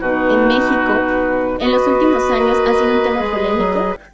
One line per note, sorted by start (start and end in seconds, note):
0.00 1.58 B2
0.00 1.61 D#4
0.00 1.58 F#4
0.00 1.58 B4
1.58 2.37 B3
1.58 3.16 F#4
1.58 3.96 B4
1.58 3.95 D#5
2.37 3.16 A#3
3.16 3.57 G#3
3.16 3.95 G#4
3.57 3.96 F#3